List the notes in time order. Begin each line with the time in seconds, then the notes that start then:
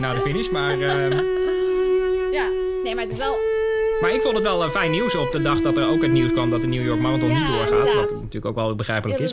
0.00 G4
0.31 F#4
3.20 A4
4.63 B4
5.35 E4
6.78 D#4
7.49 G#4